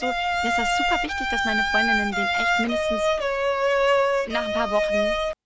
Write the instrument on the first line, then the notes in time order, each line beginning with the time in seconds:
violin
0.00 F5
1.08 G5
2.11 F5
2.68 D#5
3.19 C#5
4.30 D#5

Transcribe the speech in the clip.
So, mir ist das super wichtig, dass meine Freundinnen den echt mindestens nach ein paar Wochen,